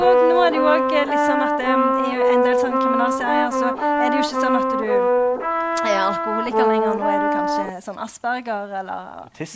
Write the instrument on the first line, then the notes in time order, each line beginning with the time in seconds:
trombone
0.00 B3
0.53 C4
1.08 D4
1.64 C4
2.15 B3
2.69 C4
3.26 D4
3.49 C4
3.80 D4
4.31 C4
4.86 B3
5.41 E4
6.49 A3
6.99 D4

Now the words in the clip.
jo også, nå er det jo òg litt sånn at eh, i en del sånn kriminalserier så er det jo ikke sånn at du er alkoholiker lenger. Nå er du kanskje sånn Asperger eller Autist.